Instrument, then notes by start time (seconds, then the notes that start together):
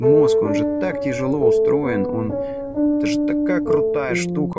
tuba
0.01 A3
0.44 D4
0.88 C#4
1.39 A3
1.82 B3
2.29 C#4
2.74 D4
3.65 A3
4.08 F3